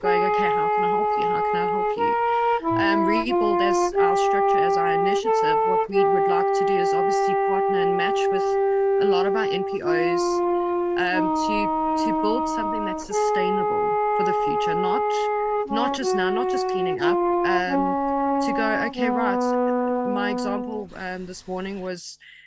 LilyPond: \new Staff \with { instrumentName = "saxophone" } { \time 4/4 \tempo 4 = 92 gis'2. ais'4 | e'4 f'4 g'2 | a'4 g'2.~ | g'2. f'4~ |
f'4 dis'2. | gis'1 | cis'8 fis'4. f'4 cis'4~ | cis'4 b2. | }